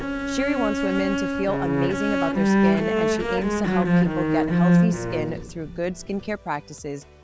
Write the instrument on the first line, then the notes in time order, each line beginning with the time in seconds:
cello
0.00 C#4
1.48 C#3
1.91 C#4
2.34 G3
2.78 A3
3.20 A#3
3.42 G#3
3.66 F#3
3.86 F3
4.05 D#3
4.50 F3
4.92 A#2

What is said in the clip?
Shiri wants women to feel amazing about their skin, and she aims to help people get healthy skin through good skincare practices,